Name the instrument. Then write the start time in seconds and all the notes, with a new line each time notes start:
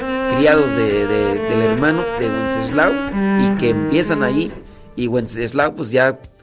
cello
0.00 C4
0.44 C#4
0.91 A#3
1.36 A3
1.78 A#3
2.22 C4
2.71 C#4
3.12 G3
3.57 D#3
4.04 G#3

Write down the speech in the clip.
criados de, de, del hermano de Wenceslao, y que empiezan ahí, y Wenceslao pues ya